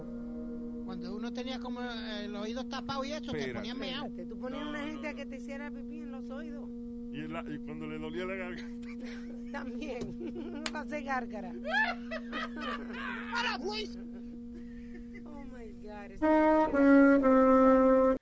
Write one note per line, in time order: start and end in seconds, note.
0.00 16.19 A#3
16.21 16.68 D#4
16.72 17.20 C#4
17.20 18.16 C4